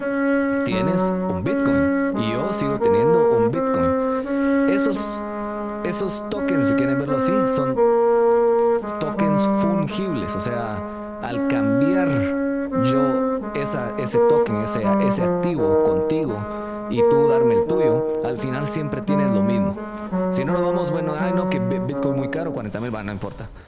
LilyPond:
\new Staff \with { instrumentName = "bassoon" } { \time 4/4 \tempo 4 = 85 cis'4 fis4 cis'4 gis4 | ais4 c'4 cis'4 gis4~ | gis4 cis'4 c'4 ais4~ | ais8 gis8 g4 gis2 |
cis'2 c'4 gis4 | ais8 gis8 g8 f8 dis4 gis4 | ais4 dis4 gis4 g4 | gis8 fis8 f4 fis4 cis4 | }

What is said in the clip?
Tienes un Bitcoin y yo sigo teniendo un Bitcoin. Esos, esos tokens, si quieren verlo así, son tokens fungibles, o sea, al cambiar yo esa, ese token, ese, ese activo contigo y tú darme el tuyo, al final siempre tienes lo mismo. Si no nos vamos, bueno, ay no, que Bitcoin muy caro, 40 mil, no importa.